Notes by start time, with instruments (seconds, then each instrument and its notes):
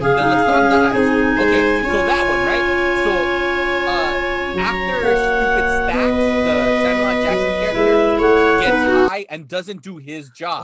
0.00 tuba C#3, viola G#4, clarinet G#4 F5
0.20 clarinet D#4
0.46 tuba C#4, clarinet C#4
0.91 tuba C4, clarinet D#4 G#5
1.36 tuba G#3, viola C5
1.82 tuba C#4, clarinet F4, viola C#5
4.54 tuba F#3, clarinet F#4 A#5
5.01 tuba A#3, clarinet F#5
5.89 tuba B3, viola B4, clarinet D#5
7.28 tuba F#3
7.71 tuba G#3, clarinet E4 E5
8.18 tuba A3, viola C#5, clarinet F#5
8.65 tuba B3, clarinet D#4, viola B4
8.87 viola F#4